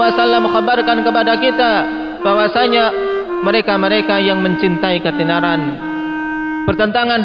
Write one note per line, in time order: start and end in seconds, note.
0.00 0.70 F4
0.72 2.16 D#4
2.17 2.52 F4
2.52 2.88 G#4
2.88 3.25 G4
3.25 3.61 F4
3.63 5.06 D#4
5.06 5.76 D4
5.76 6.84 D#4